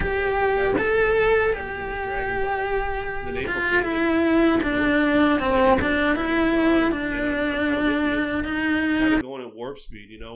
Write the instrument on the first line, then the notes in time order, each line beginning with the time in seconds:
cello
0.00 G4
0.78 A4
1.52 G4
3.47 F4
3.83 E4
4.62 D4
5.39 C4
5.81 D4
6.15 E4
6.91 D4
8.44 D#4